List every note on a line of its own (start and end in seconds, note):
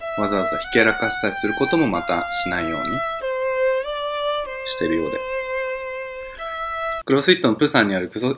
0.00 0.64 E5
0.64 1.26 F#5
1.26 1.90 G5
1.94 2.57 F5
2.57 3.21 E5
3.21 3.83 C5
3.83 4.45 D5
4.45 6.37 C5
6.38 7.02 E5